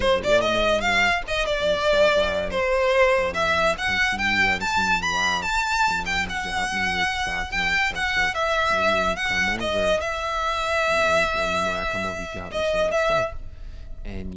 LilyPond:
\new Staff \with { instrumentName = "violin" } { \time 4/4 \tempo 4 = 144 c''8 d''8 dis''4 f''4 dis''8 d''8~ | d''2 c''2 | e''4 fis''4 g''4 a''4 | b''4 a''4. g''8 fis''4~ |
fis''2 g''4 fis''4 | e''2 fis''4 dis''4 | e''1~ | e''2 dis''4 e''4 | }